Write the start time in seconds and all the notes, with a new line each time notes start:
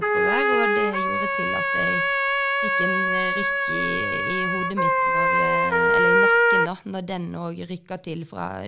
0.01 G#4
0.93 C#5
4.77 C5
5.71 A#4